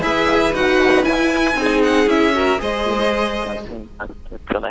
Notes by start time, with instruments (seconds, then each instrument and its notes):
0.00 cello E4, viola G#4, violin B4 E5
0.53 cello D#4, viola F#4, violin F#5
1.03 viola E4, cello E4, violin G#5
1.55 cello C4, viola D#4, violin G#4
1.83 violin F#5
2.06 cello C#4, viola E4, violin E5
2.33 viola F#4, violin A#4
2.58 cello G#3, viola G#4, violin C5 D#5